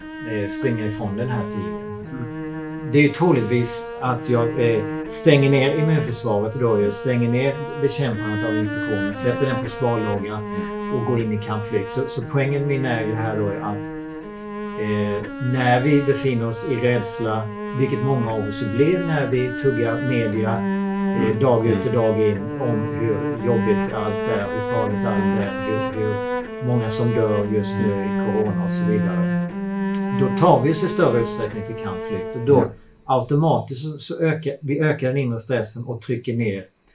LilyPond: \new Staff \with { instrumentName = "cello" } { \time 4/4 \tempo 4 = 59 dis'4 gis4 dis4 ais4 | dis4 a4 ais2 | dis'8 d'8 c'8 ais8 gis4 ais4 | dis2 gis4 cis'4 |
ais4 gis4 cis'4 d'4 | g4 a4 d4 g8 a8 | b8 g8 c'8 b8 a4 g4 | f4 g4 gis4 a4 | }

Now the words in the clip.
eh, springa ifrån den här tigern? Mm. Det är troligtvis att jag eh, stänger ner immunförsvaret då, jag stänger ner bekämpandet av infektionen, sätter den på sparlåga Mm. och går in i kampflykt. Så, så poängen min är ju här då att eh, när vi befinner oss i rädsla, vilket många av oss blir när vi tuggar media eh, Mm. dag ut Mm. och dag in om hur jobbigt allt är, hur farligt allt Mm. är, hur, hur många som dör just Mm. nu i corona och så vidare. Då tar vi oss i större utsträckning till kampflykt och då Ja. automatiskt så, ökar vi ökar den inre stressen och trycker ner